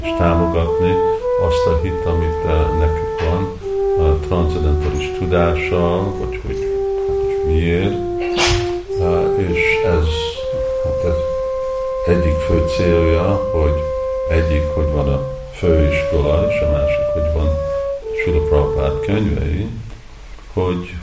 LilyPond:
\new Staff \with { instrumentName = "horn" } { \time 4/4 \tempo 4 = 100 e'4 a'4 b'4 a'4~ | a'2 g'4 fis'4~ | fis'2~ fis'8. g'4~ g'16~ | g'8. f'2 g'4 a'16~ |
a'8. ais'8 c''2~ c''8.~ | c''1~ | c''2 cis''4 d''4~ | d''4 cis''4 a'2 | }